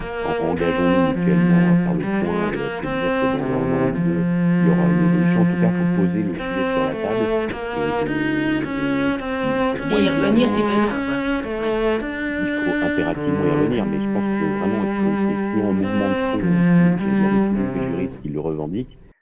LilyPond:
\new Staff \with { instrumentName = "cello" } { \time 4/4 \tempo 4 = 106 ais4 c'4 f4. g8 | gis8 ais8 c'4 c4 f4~ | f2.~ f16 c'8.~ | c'16 a4 ais4 dis'4 cis'8.~ |
cis'16 c'4 cis'4 gis4 cis'8.~ | cis'16 a4 d'2 d8.~ | d16 g2.~ g8. | c'4 f4 g4 c4 | }